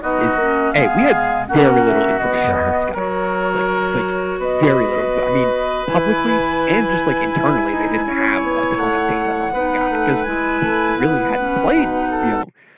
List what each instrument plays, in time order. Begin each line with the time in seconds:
0.00 bassoon B3, clarinet D#4, oboe F#4, flute D#5
0.35 bassoon A#3, clarinet C#4
0.71 bassoon G#3, clarinet B3, oboe G#4, flute F5
1.46 bassoon A#3, clarinet C#4, oboe F#4, flute F#5
1.86 flute E5
2.18 bassoon B3, clarinet B3, flute D#5
2.93 bassoon F#3, clarinet F#4, oboe A#4, flute C#5
4.37 bassoon B3, oboe B4, flute D#5
5.86 bassoon E3, clarinet E4, flute G#5
7.32 bassoon E4
7.71 bassoon D#4
8.06 bassoon C#4, oboe C#5
8.42 bassoon B3
8.76 bassoon A3, flute F#5
9.52 bassoon B3, clarinet D#4, oboe B4
9.89 bassoon A3
10.23 bassoon G#3, clarinet E4, flute G#5
10.61 bassoon A3
10.97 bassoon B3, flute F#5
11.36 clarinet C#4
11.72 bassoon B2, clarinet D#4
12.10 oboe A4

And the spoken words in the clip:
Is hey, we had very little information Sure. on this guy, like like very little. I mean, publicly and just like internally, they didn't have a ton of data on the guy because he really hadn't played, you know,